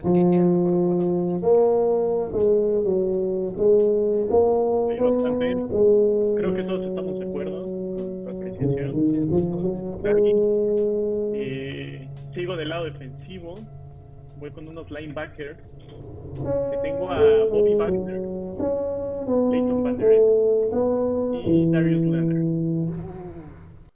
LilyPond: \new Staff \with { instrumentName = "tuba" } { \time 4/4 \tempo 4 = 84 f2 ais4~ ais16 gis8. | fis4 gis4 ais4 b4 | gis4 fis2. | cis8 dis8 f8 fis8 gis2 |
cis1~ | cis2. cis'4 | a8 gis8 fis4 cis'4 b4 | a4 b4 e2 | }